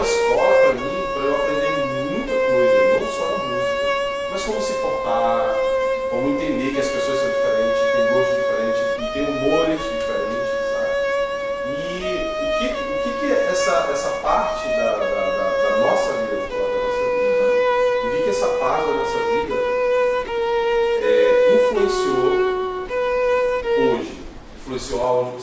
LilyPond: \new Staff \with { instrumentName = "violin" } { \time 4/4 \tempo 4 = 80 ais'8 c''8 cis''2 c''4 | cis''2 c''2~ | c''4 cis''2. | dis''4 cis''2. |
dis''4 cis''2 dis''4 | cis''2 b'2~ | b'4 ais'4 b'4 ais'4 | b'4 fis'4. b'4 ais'8 | }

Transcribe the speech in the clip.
escola para mim, para eu aprender muita coisa, não só na música, mas como se portar, como entender que as pessoas são diferentes, têm gosto diferente e têm humores diferentes, sabe? E o que, o que, que essa, essa parte da, da, da, da nossa vida, vou falar da nossa vida, tá? O que, que essa parte da nossa vida é, influenciou hoje? Influenciou aonde